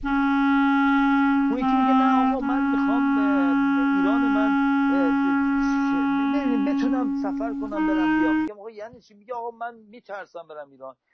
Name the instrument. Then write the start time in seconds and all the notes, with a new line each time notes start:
clarinet
0.03 C#4
1.58 C4
2.37 C#4
7.72 D#4